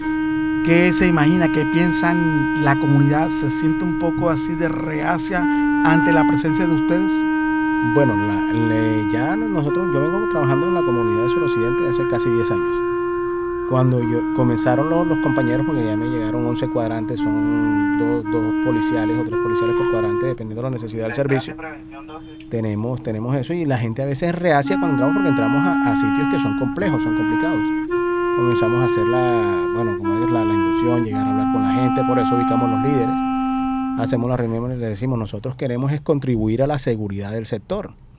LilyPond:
\new Staff \with { instrumentName = "clarinet" } { \time 4/4 \tempo 4 = 56 dis'1~ | dis'4 d'4 dis'2~ | dis'4 f'2.~ | f'4 dis'2. |
d'4 dis'4 f'4 dis'4~ | dis'2. cis'4~ | cis'4 dis'4 f'2 | e'4 c'2. | }